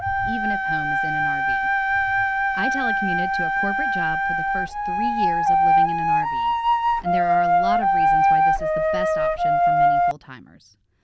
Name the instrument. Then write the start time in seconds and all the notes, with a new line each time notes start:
flute
0.00 G5
4.68 G#5
5.46 G5
5.84 G#5
6.22 A#5
7.03 F5
7.80 G5
8.58 D#5
9.36 F5